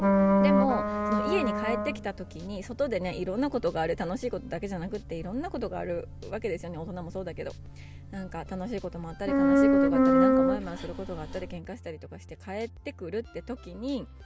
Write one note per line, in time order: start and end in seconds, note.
0.00 0.66 G3
0.67 1.96 G#3
1.96 9.21 C#3
9.26 9.91 C#4
9.91 10.56 C4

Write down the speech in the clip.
でも、その家に帰ってきた時に、外でね、いろんなことがある、楽しいことだけじゃなくって、いろんなことがあるわけですよね。大人もそうだけど。なんか楽しいこともあったり、悲しいことがあったり、なんかモヤモヤすることがあったり、喧嘩したりとかして帰ってくるって時に、